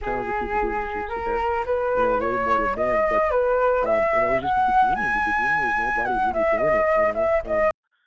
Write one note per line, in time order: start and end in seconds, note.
0.01 1.09 G#4
1.09 1.64 A#4
1.65 2.20 B4
2.20 2.75 C#5
2.75 3.30 D#5
3.30 3.85 B4
3.85 4.40 E5
4.41 4.95 F#5
4.95 6.05 G#5
6.05 6.32 F#5
6.33 6.57 E5
6.57 7.12 D#5
7.14 7.41 E5
7.47 7.71 D#5